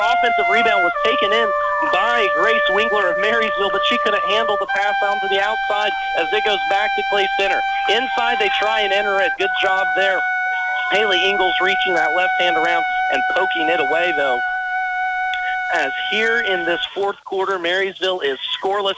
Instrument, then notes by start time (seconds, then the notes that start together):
trumpet
0.00 F5
0.94 D5
4.67 G5
9.38 F#5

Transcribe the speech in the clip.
Offensive rebound was taken in by Grace Winkler of Marysville, but she couldn't handle the pass on to the outside as it goes back to Clay Center. Inside, they try and enter it. Good job there Haley Ingles reaching that left hand around and poking it away, though. As here in this fourth quarter, Marysville is scoreless.